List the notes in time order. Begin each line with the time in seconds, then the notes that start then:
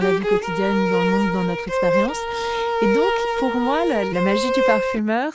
0.00 G4
0.22 G#4
0.42 A#4
1.68 C5
2.08 A#4
4.13 C5